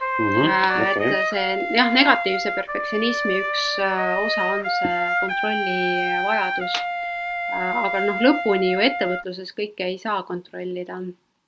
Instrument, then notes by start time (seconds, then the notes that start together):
trumpet
0.00 C5
0.68 D5
0.99 D#5
1.34 F5
2.67 D5
3.96 D#5
4.63 F5
5.28 G5
6.60 F5